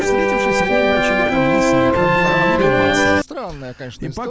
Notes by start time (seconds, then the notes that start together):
0.00 G3 G4 B4 G5
0.68 B3 D5
0.95 F4
1.29 C4 E4 C5
1.94 F3 F4 A5
2.28 E4
2.57 G3 D4 G5
2.93 B4